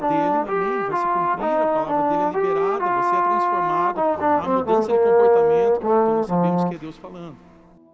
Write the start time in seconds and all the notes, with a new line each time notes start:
0.00 D4
0.47 G4
0.91 F4
1.41 D#4
1.87 D4
2.33 G4
2.79 F4
3.95 D#4
4.19 D4
4.43 C4
4.65 A3
4.87 A#3
5.82 A3
6.27 F3